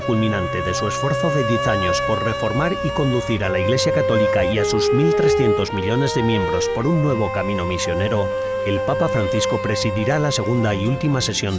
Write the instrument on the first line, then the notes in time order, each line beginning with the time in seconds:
violin
0.00 C#5
3.42 C5
4.54 G#4
5.68 A#4
6.82 C5